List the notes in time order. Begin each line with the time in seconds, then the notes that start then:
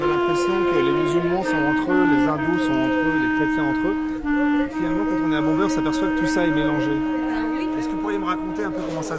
0.00 F4
1.41 D#4
1.85 D4
2.34 D#4
4.21 D4
4.69 D#4